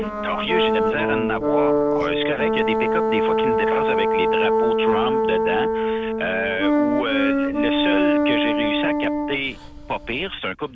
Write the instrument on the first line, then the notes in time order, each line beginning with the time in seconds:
bassoon
0.00 G#3
0.47 A3
0.94 A2
1.39 D3
2.36 A3
6.58 D4
7.04 C#4
7.52 D4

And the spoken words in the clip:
Torieux, j'ai de la misère à en avoir. Euh, c'est correct, il y a des pick-up des fois qui nous dépassent avec les drapeaux Trump dedans. Euh, où euh, le seul que j'ai réussi à capter pas pire, c'est un couple